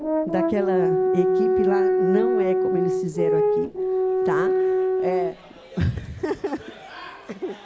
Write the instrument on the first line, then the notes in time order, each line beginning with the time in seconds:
horn
0.00 D#4
0.28 E4
0.53 F#4
3.14 G#4
3.75 F#4